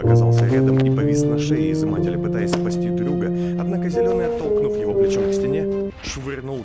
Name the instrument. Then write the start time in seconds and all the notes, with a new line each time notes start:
tuba
0.03 A#2
0.49 C3
0.97 D3
1.46 D#3
1.96 F3
3.93 A#3
4.43 G#3
4.92 G3